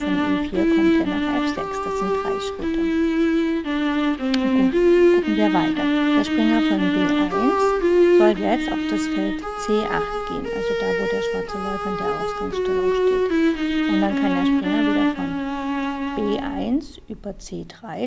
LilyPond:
\new Staff \with { instrumentName = "viola" } { \time 4/4 \tempo 4 = 115 d'4 e'4 d'4 g'4~ | g'4 e'2 d'4 | c'4 f'4 dis'4 d'4 | dis'4 d'4 g'4 f'4 |
dis'2 gis'2 | ais'2 gis'2 | fis'4. e'8 dis'4 cis'4 | d'4 cis'2. | }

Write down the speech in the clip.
von E4 kommt er nach F6. Das sind drei Schritte. Gut, gucken wir weiter. Der Springer von B1 soll jetzt auf das Feld C8 gehen, also da, wo der schwarze Läufer in der Ausgangsstellung steht. Und dann kann der Springer wieder von B1 über C3,